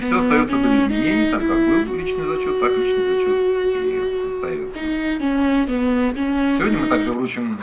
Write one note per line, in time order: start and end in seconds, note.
0.00 0.48 B3
0.48 0.90 C#4
0.90 1.37 D#4
1.40 1.86 E4
1.86 4.72 F#4
4.75 5.19 D#4
5.19 5.67 C#4
5.67 6.15 B3
6.15 6.63 C#4
6.64 7.11 D#4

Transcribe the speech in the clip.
все остается без изменений, там как был личный зачет, так личный зачет и остается. Сегодня мы также вручим